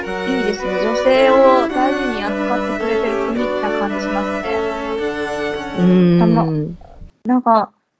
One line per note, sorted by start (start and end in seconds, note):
0.00 0.58 F#3
0.00 1.14 F#4
0.00 0.55 A#4
0.00 0.59 F#5
0.58 1.13 B3
0.58 1.13 B4
0.58 1.13 D5
1.13 1.68 C#4
1.13 1.71 E4
1.13 1.41 A4
1.13 1.68 E5
1.42 1.69 G4
1.68 2.24 D4
1.68 2.80 D4
1.68 2.24 F#4
1.68 2.23 F#5
2.24 2.79 G3
2.24 2.78 B4
2.24 3.35 E5
2.78 3.34 A3
2.78 3.35 C#4
2.78 3.05 A4
3.05 3.32 G4
3.35 3.62 B3
3.35 4.43 D4
3.35 3.90 F#4
3.35 3.89 D5
3.62 3.88 A3
3.88 4.43 G3
3.88 4.43 B4
3.88 4.99 E5
4.43 4.99 A3
4.43 4.98 C#4
4.43 6.08 A4
4.98 6.10 D3
4.98 5.53 D4
4.98 6.09 F#5
5.54 6.09 C#4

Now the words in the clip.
いいですね。女性を大事に扱ってくれてる国な感じしますね。うんなんか、